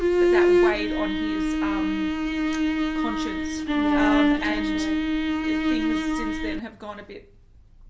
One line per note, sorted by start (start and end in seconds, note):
0.00 0.73 F4
0.74 3.66 D#4
3.67 4.38 D4
4.38 6.58 D#4